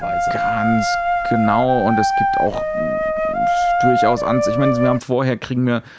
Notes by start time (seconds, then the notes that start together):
0.00 F5
1.66 G5
2.51 D#5
3.33 F5
4.15 D5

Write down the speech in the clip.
Weise. Ganz genau. Und es gibt auch durchaus Anz. Ich meine, wir haben vorher kriegen wir